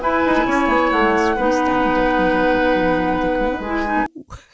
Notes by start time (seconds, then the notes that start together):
0.00 E4 B4 G#5
0.26 D#4
0.46 C#4 C#5
0.68 B3
0.90 A3 F#5
1.35 B3 D#4 B4
3.59 G#3 E4 G#5
3.85 D#4